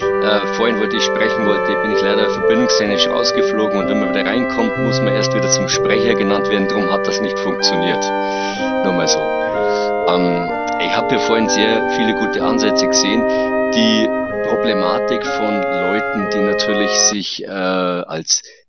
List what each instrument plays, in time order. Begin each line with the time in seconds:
0.00 tuba G3, trombone G4, horn B4, trumpet D5
0.93 trombone A4, horn C5
1.42 tuba F#3
1.88 tuba G3, horn B4
2.37 tuba A3, horn C5
2.86 tuba B3, trombone G4, horn D5
3.33 tuba G3
3.78 tuba C4, trumpet E5
4.28 horn C5
4.54 horn B4
4.75 tuba C3, horn C5
5.71 tuba G3, horn B4, trumpet D5
7.59 trombone D4, trumpet G5
8.56 tuba C4, trombone D#4, horn C5
9.04 tuba A#3
9.53 tuba G#3, trumpet F5
10.00 tuba A3
10.46 tuba A#3, trombone D4, horn A#4
10.94 horn G#4
11.40 tuba B3, horn G4, trumpet G5
12.38 tuba C4, trombone D#4, trumpet D#5
14.28 tuba G#3, trombone G#4, horn C5
15.23 tuba C#4, horn C#5, trumpet F5
16.18 tuba G#3, horn C5, trumpet D#5
16.67 trombone F#4